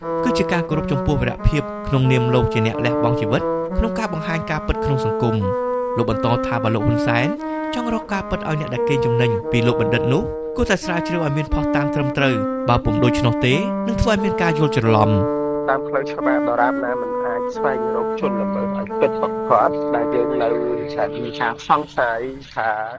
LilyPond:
\new Staff \with { instrumentName = "bassoon" } { \time 4/4 \tempo 4 = 89 e4 fis4 gis4 a4 | d4 e8 fis8 gis4 a4 | b4 c'4 d'4 dis'4 | gis4 ais4 dis2 |
dis'4 d'4 c'4 d'4 | g4 a4 d2 | d'8 cis'8 b4 a4 g4 | a4 d2. | }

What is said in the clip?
គឺជាការគោរពចំពោះវីរភាពក្នុងនាមលោកជាអ្នកលះបង់ជីវិតក្នុងការបង្ហាញការពិតក្នុងសង្គមលោកបន្តថាបើលោកហ៊ុនសែនចង់រកការពិតឲ្យអ្នកដែលកេងចំណេញពីលោកបណ្ឌិតនោះគួរតែស្រាវជ្រាវឲ្យមានផុសតាងត្រឹមត្រូវបើពុំដូច្នោះទេនឹងធ្វើឲ្យមានការយល់ច្រឡំតាមផ្លូវច្បាប់ដរាបណាមិនអាចស្វែងរកជនល្មើសឲ្យពិតប្រាកដដែលយើងនៅតែមានការសង្ស័យថា